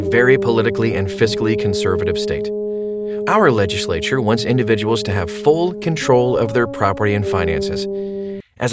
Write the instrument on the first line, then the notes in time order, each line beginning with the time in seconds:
tuba
0.00 G3
1.24 G#3
6.01 C#4
7.21 G3